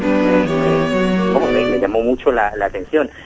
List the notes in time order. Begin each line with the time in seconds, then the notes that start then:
0.00 G3 B3 D4 B4
0.23 F#3
0.45 E3 G4 C#5
0.91 F#3 F#4
1.17 A#3
1.40 B2 B3 D5